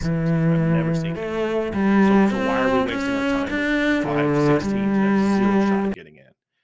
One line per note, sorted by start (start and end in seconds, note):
0.02 1.15 E3
1.15 1.73 A3
1.73 2.30 G3
2.30 2.88 C4
2.89 3.46 C#4
3.50 4.03 D4
4.03 4.61 D3
4.62 5.91 G3